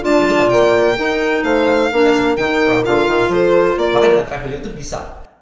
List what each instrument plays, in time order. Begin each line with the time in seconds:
0.00 bassoon D4, clarinet F4, horn D5, violin A5
0.49 bassoon A#3, violin G5
0.96 clarinet D#4, bassoon D#4, horn A#4
1.43 bassoon A3, horn C5, violin F5
1.91 bassoon A#3, clarinet D4, horn A#4
2.36 bassoon D#3, clarinet D#4, violin G5
2.83 bassoon D3, clarinet F4, violin F5
3.07 bassoon D#3
3.28 bassoon F3, horn A4, violin C5
3.76 bassoon A#3, horn A#4, violin D5